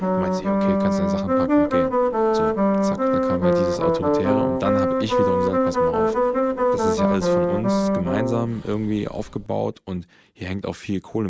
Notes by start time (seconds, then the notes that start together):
0.00 F#3
0.43 G3
1.26 C4
1.47 D4
1.70 C4
1.89 B3
2.12 A3
2.55 G3
2.96 C4
3.40 F3
3.78 E3
4.01 D3
4.22 C3
4.62 C4
5.08 B3
5.51 C4
5.73 B3
5.91 A3
6.12 B3
6.33 C4
6.56 B3
6.77 A3
6.96 G3
7.20 F3
7.62 G3
8.03 C3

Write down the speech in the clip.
Dann meinte sie, ja, okay, kannst deine Sachen packen und gehen. So, zack, da kam halt dieses Autoritäre und dann habe ich wiederum gesagt, pass mal auf, das ist ja alles von uns gemeinsam irgendwie aufgebaut und hier hängt auch viel Kohle